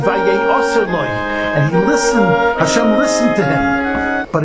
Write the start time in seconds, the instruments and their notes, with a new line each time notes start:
0.00 bassoon A#3, horn C#4, oboe A#4, clarinet G5
0.83 bassoon G#3, horn D#4, oboe C5, clarinet G#5
1.70 bassoon A#3, horn C#4, oboe A#4, clarinet G5
2.13 clarinet F5
2.53 bassoon C4, horn D#4, clarinet D#5
3.00 oboe G#4
3.38 horn C#4, bassoon C#4, clarinet F5
3.83 horn D#4, clarinet F#5